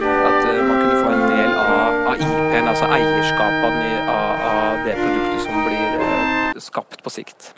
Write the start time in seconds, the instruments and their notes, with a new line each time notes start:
0.00 double bass B3, saxophone D4, trumpet G4, oboe D5
0.54 double bass C4, saxophone C4, oboe E5
1.06 double bass A3, trumpet F4, oboe F5
1.62 double bass A#3, saxophone D4, trumpet A#4
2.16 double bass D#3, saxophone D#4, oboe G5
4.36 double bass D#4
4.91 double bass D4, saxophone F4, oboe F5
5.43 double bass D#4, saxophone D#4, oboe G5
5.98 double bass C4, trumpet C5, oboe A5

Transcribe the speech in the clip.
at øh, man kunne få en del av, av IP-en, altså eierskapet av, av, det produktet som blir øh, skapt på sikt.